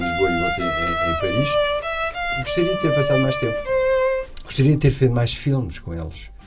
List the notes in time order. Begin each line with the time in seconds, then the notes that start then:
0.00 F5
0.59 E5
1.20 D5
1.82 E5
2.13 F5
2.45 D5
3.65 C5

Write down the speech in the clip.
Lisboa e o outro em, em, em Paris, gostaria de ter passado mais tempo Gostaria de ter feito mais filmes com eles,